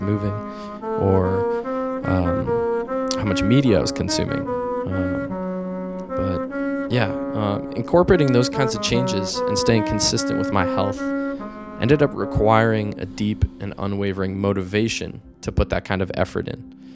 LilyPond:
\new Staff \with { instrumentName = "bassoon" } { \time 4/4 \tempo 4 = 148 gis2 a4 ais4 | c'4 cis'8 c'8 ais4 c'4 | cis'4 cis4 dis'8 cis'8 b4 | cis'4 fis2 c'4 |
cis'4 cis2. | cis'4 a8 gis8 fis4 b4 | dis'4 cis'4 c'4 cis'4 | gis2 cis2 | }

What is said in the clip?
moving or um, how much media I was consuming. Um, but yeah, um, incorporating those kinds of changes and staying consistent with my health ended up requiring a deep and unwavering motivation to put that kind of effort in.